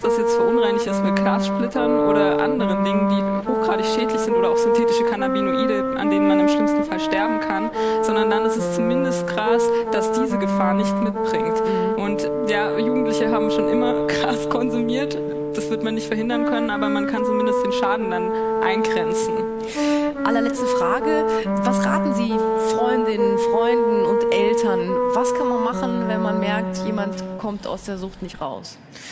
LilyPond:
\new Staff \with { instrumentName = "bassoon" } { \time 4/4 \tempo 4 = 70 ais4 g4 d4 g4 | a4 ais4 c'4 d'4 | dis'4 a4 f4 ais8 a8 | g4 a4 d2~ |
d2. d'8 cis'8 | b4 a2 d'8 cis'8 | b8 a8 g4 a4 ais4~ | ais4 b4 fis2 | }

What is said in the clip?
das jetzt verunreinigt ist mit Glassplittern oder anderen Dingen, die hochgradig schädlich sind oder auch synthetische Cannabinoide, an denen man im schlimmsten Fall sterben kann, sondern dann ist es zumindest Gras, das diese Gefahr nicht mitbringt. Mhm. Und ja, Jugendliche haben schon immer Gras konsumiert. Das wird man nicht verhindern können, aber man kann zumindest den Schaden dann eingrenzen. Allerletzte Frage. Was raten Sie Freundinnen, Freunden und Eltern? Was kann man machen, wenn man merkt, jemand kommt aus der Sucht nicht raus?